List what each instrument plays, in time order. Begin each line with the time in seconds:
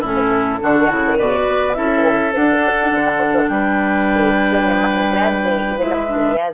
0.00 bassoon A2, clarinet C#4, oboe E4, flute A4
0.59 bassoon D3, clarinet D4, oboe F#4
0.88 bassoon C#3, clarinet E4
1.18 bassoon B2, clarinet F#4, oboe B4, flute D5
1.48 bassoon B3
1.74 bassoon C#4, clarinet E4, oboe A4, flute E5
2.34 clarinet D4, bassoon D4, flute F#5
2.91 bassoon D3
3.48 bassoon G3, oboe B4, flute G5
5.78 bassoon G#3, clarinet E4, flute E5
6.07 clarinet D4